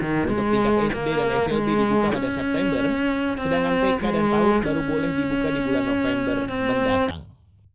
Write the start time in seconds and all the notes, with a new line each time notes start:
0.00 D#3
0.28 G#3
0.93 A#3
1.50 G#3
2.14 C#4
3.37 C4
4.00 G#3
4.63 C#4
6.48 C4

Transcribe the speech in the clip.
Untuk tingkat SD dan SLB dibuka pada September, sedangkan TK dan PAUD baru boleh dibuka di bulan November mendatang